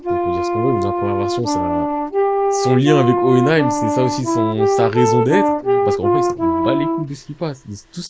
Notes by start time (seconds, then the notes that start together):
0.00 F4
1.41 D4
2.10 G4
2.81 F4
3.53 D4
4.22 E4
4.55 G4
4.92 A4
5.26 D4
5.62 G4
5.99 F4
6.35 E4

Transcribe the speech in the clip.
qu'on peut dire ce qu'on veut, mais dans la première version, ça, son lien avec Oenheim, c'est ça aussi son sa raison d'être, parce qu'en vrai, il s'en bat les couilles de ce qui passe, de tout ce